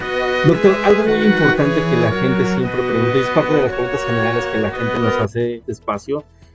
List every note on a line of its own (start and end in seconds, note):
0.00 0.52 B3
0.00 0.52 F#4
0.00 2.08 B4
0.00 0.51 D#5
0.51 1.07 G#3
0.51 1.06 G#4
0.51 1.04 E5
1.06 1.59 D#3
1.06 1.57 F#4
1.06 1.57 F#5
1.57 2.11 E3
1.57 2.10 G#4
1.57 2.62 C#5
2.08 2.63 F#3
2.08 5.25 F#4
2.08 2.61 A#4
2.62 3.13 B2
2.62 3.67 B4
2.62 3.68 D#5
3.13 3.66 B3
3.68 4.75 A#3
3.68 4.73 C#5
3.68 4.71 C#5
4.71 5.25 B3
4.71 5.00 B4
4.71 5.24 D#5
5.00 5.25 A#4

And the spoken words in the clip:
Doctor, algo muy importante que la gente siempre pregunta, y es parte de las preguntas generales que la gente nos hace despacio,